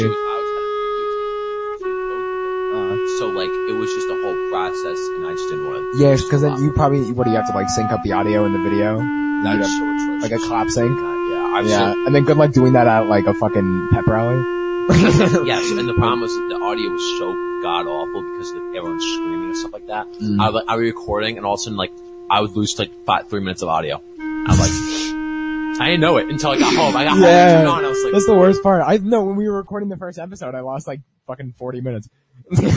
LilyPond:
\new Staff \with { instrumentName = "clarinet" } { \time 4/4 \tempo 4 = 67 gis'2 fis'2~ | fis'1 | b4 e'4 d'4. e'8 | f'2 e'4 f'4~ |
f'1~ | f'4 e'4 f'2~ | f'2. dis'4~ | dis'2 d'4 g'4 | }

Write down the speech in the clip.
issue is I always had a videotape the interview too, both of it. Uh, So like it was just a whole process, and I just didn't want to. yeah, because then you probably what do you have to like sync up the audio and the video? That You'd is have- so atrocious. like a clap sync. Yeah, I've yeah, and then good luck doing that at like a fucking pep rally. Yes, and the problem was the audio was so god awful because the, everyone's screaming and stuff like that. Mm. I was I was recording, and all of a sudden, like, I would lose like five, three minutes of audio. I was like, I didn't know it until I got home. I got home, Yeah. turned on, I was like, That's the worst part. I know when we were recording the first episode, I lost like fucking forty minutes.